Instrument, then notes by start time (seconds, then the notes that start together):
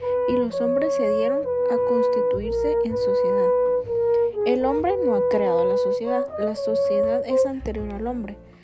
horn
0.00 B4
0.50 C#5
1.44 B4
2.43 A#4
2.89 B4
3.86 A#4
4.33 G#4
4.61 A#4
4.86 B4
6.03 C#5
6.29 D#5
6.54 C#5
7.27 C5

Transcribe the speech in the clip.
y los hombres se dieron a constituirse en sociedad. El hombre no ha creado la sociedad, la sociedad es anterior al hombre.